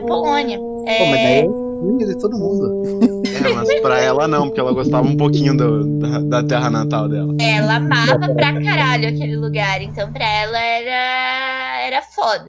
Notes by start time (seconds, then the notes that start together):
0.00 A#3
1.20 B3
2.38 G3
3.57 A3
4.82 D3